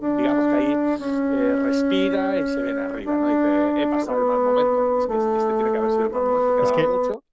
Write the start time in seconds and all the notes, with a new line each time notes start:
0.00 D4
0.98 C#4
3.05 D4
4.06 B3
5.08 A3
6.11 B3